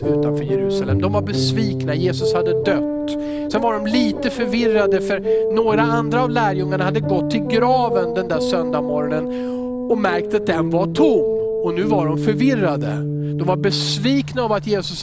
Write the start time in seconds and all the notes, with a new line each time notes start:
0.01 D3
0.47 G3
0.86 G2
1.31 C3
2.19 A3
2.63 D4
3.53 C#4
3.90 D4
4.15 C#4
4.35 B3
4.60 A3
4.82 G3
5.23 A3
5.71 D3
7.02 D4
7.45 B3
7.87 A#3
8.32 B3
10.06 G#3
10.50 E3
10.95 A3
11.80 D3